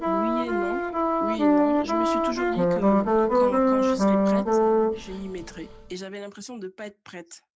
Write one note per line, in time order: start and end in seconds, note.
0.00 0.46 E4
0.46 0.92 F4
0.92 1.38 E4
1.38 1.85 D4
1.87 2.34 E4
2.35 2.56 F4
2.56 2.79 F3
2.80 3.04 G3
3.04 3.28 A3
3.28 3.50 B3
3.50 3.97 C4
3.98 4.44 G3
4.44 4.91 A3